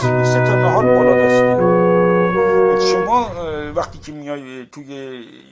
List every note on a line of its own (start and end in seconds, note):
0.00 0.78 B2
0.00 0.79 D#4
0.00 1.54 F#4
0.00 0.78 B4
0.79 2.32 B3
0.79 1.57 B3
0.79 1.56 D#5
1.55 2.32 F3
1.55 2.31 G#4
1.55 3.13 C#5
2.31 3.09 F#3
2.31 3.09 A#3
2.31 3.08 F#4